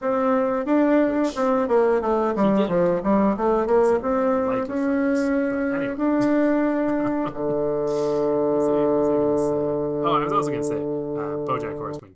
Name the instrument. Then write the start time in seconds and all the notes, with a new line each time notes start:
bassoon
0.01 C4
0.65 D4
1.35 C4
1.68 A#3
2.01 A3
2.35 G3
2.68 F3
3.03 G3
3.36 A3
3.66 A#3
4.02 C4
4.67 C#4
5.97 D4
7.33 D3